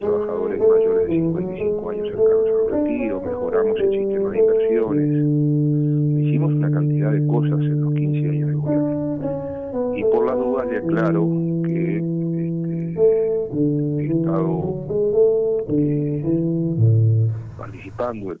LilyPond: \new Staff \with { instrumentName = "tuba" } { \time 4/4 \tempo 4 = 111 gis4 a4 e8 fis8 gis4 | a4 d'8 cis'8 b8 a8 g4 | a4 d2.~ | d1 |
d'4 cis'4 b8 a8 b4 | e1 | a4 d4 e4 fis8 gis8 | a4 d4 e4 a,4 | }